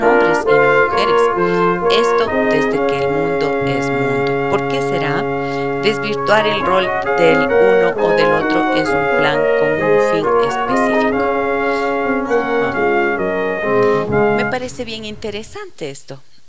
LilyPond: <<
  \new Staff \with { instrumentName = "trumpet" } { \time 4/4 \tempo 4 = 132 ais'4 f''4 cis''4 c''4 | cis''4 dis''4 f''2~ | f''1~ | f''4. cis''4. dis''8 f''8~ |
f''8 fis''4 gis''4 fis''4 f''8~ | f''8 dis''2 cis''4 dis''8~ | dis''8 f''2~ f''8 fis''4 | f''4 dis''2 f''4 | }
  \new Staff \with { instrumentName = "horn" } { \time 4/4 f'4 c''4 ais'4 a'4 | ais'4 gis'2.~ | gis'1~ | gis'2.~ gis'8 cis''8~ |
cis''4. c''4 ais'8 c''8 cis''8~ | cis''4. c''4 ais'4 gis'8~ | gis'2. ais'4 | f'4 ais'4 gis'2 | }
  \new Staff \with { instrumentName = "trombone" } { \time 4/4 d'4 f'2.~ | f'4 dis'4 cis'2~ | cis'1~ | cis'2 dis'8 f'8 fis'8 gis'8~ |
gis'8 ais'4 dis'8 f'8 fis'4 gis'8~ | gis'8 ais'4 gis'4 f'8 fis'8 f'8 | dis'8 cis'2.~ cis'8~ | cis'2 c'4 gis4 | }
  \new Staff \with { instrumentName = "tuba" } { \time 4/4 ais4 a4 ais4 f4 | ais4 c'4 cis'2 | cis1~ | cis2~ cis8 cis'4. |
c'8 ais4 gis4 dis'4 cis'8 | b8 ais4 gis4 ais4 c'8~ | c'8 cis'2 c'8 ais4 | gis4 fis4 gis4 cis4 | }
>>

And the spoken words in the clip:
hombres y no mujeres. Esto desde que el mundo es mundo. ¿Por qué será? Desvirtuar el rol del uno o del otro es un plan con un fin específico. Ajá. Me parece bien interesante esto.